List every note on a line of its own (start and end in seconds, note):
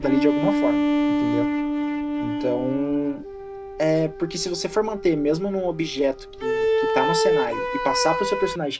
0.00 3.21 D4
3.21 6.40 G4
6.40 7.48 A4
7.51 8.56 B4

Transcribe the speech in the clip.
dali de alguma forma, entendeu? Então. É porque se você for manter mesmo num objeto que, que tá no cenário e passar pro seu personagem